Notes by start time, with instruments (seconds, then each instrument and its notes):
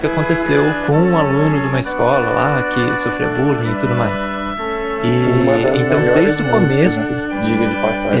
0.00 bassoon E3, cello E4, oboe G#4 B4
0.49 cello D4
0.91 bassoon F#3, cello C#4, oboe A4
1.39 oboe G#4
1.83 bassoon B3, cello D4, oboe F#4 D5
3.20 bassoon A3
3.63 bassoon G3, oboe B4 E5
4.57 bassoon A3, cello C#4, oboe A4
5.47 bassoon D3, cello D4, oboe F#5
7.29 bassoon G3, oboe B4 G5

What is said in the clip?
que aconteceu com um aluno de uma escola lá que sofria bullying e tudo mais. E então desde o começo, né? diga de passagem.